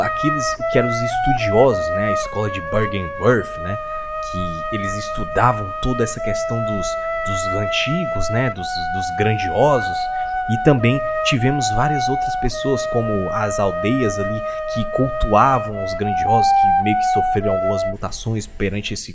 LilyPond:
\new Staff \with { instrumentName = "flute" } { \time 4/4 \tempo 4 = 107 dis''4 e''4 fis''8 e''8 dis''4 | cis''2 dis''2~ | dis''2. e''4~ | e''2.~ e''16 fis''8.~ |
fis''2.~ fis''16 dis''8.~ | dis''16 fis''2 dis''4.~ dis''16~ | dis''1 | e''8 fis''8 g''4 fis''4 e''4 | }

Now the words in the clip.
aqueles que eram os estudiosos, né? A escola de Bergenworth, né? Que eles estudavam toda essa questão dos, dos antigos, né? Dos, dos grandiosos. E também tivemos várias outras pessoas, como as aldeias ali, que cultuavam os grandiosos, que meio que sofreram algumas mutações perante esse